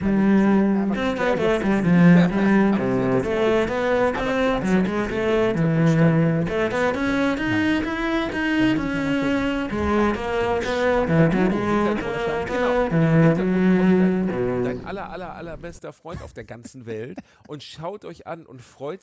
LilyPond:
\new Staff \with { instrumentName = "cello" } { \time 4/4 \tempo 4 = 130 g2 c'8 b8 a8 g8 | f4 g4 c4 a4 | b4 c'4 fis8 gis8 a4 | e2 a8 b8 cis'4 |
dis'4 e'4 dis'4 cis'4~ | cis'4 gis4 ais4 b4 | e8 fis8 gis4 ais4 b4 | e4 fis2 b,4 | }